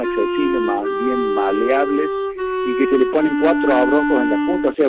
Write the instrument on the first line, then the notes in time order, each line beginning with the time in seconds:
clarinet
0.00 F4
0.81 G4
2.35 F#4
3.15 D4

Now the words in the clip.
accesibles, bien maleables y que se le ponen cuatro abrojos en la punta, o sea,